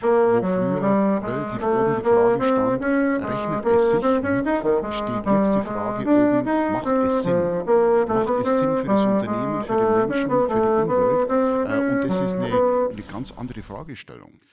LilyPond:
\new Staff \with { instrumentName = "bassoon" } { \time 4/4 \tempo 4 = 149 ais4 fis4 g4 gis4 | a4 ais4 c'4 cis'4 | gis4 ais4 c'8 cis'8 dis'8 dis8 | gis4 g4 gis4 d'4 |
dis'4 c'4 f4 ais4 | a8 b8 c'4 g4 gis4 | a4 cis'8 b8 a4 b4 | c'4 cis'4 fis4 b4 | }